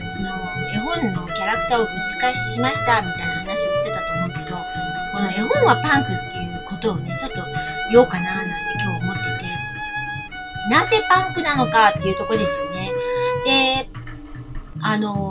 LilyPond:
\new Staff \with { instrumentName = "violin" } { \time 4/4 \tempo 4 = 140 fis''2. e''4 | fis''2 e''4 fis''4 | d''4 e''4 fis''2~ | fis''1~ |
fis''8 e''8 fis''2 gis''4~ | gis''4 fis''4 gis''2 | fis''2. dis''4 | cis''2 b'2 | }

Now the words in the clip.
その絵本のキャラクターをグッズ化しましたみたいな話をしてたと思うけどこの絵本はパンクっていうことをねちょっと言おうかななんて今日思ってて。なぜパンクなのかっていうとこですよね。であの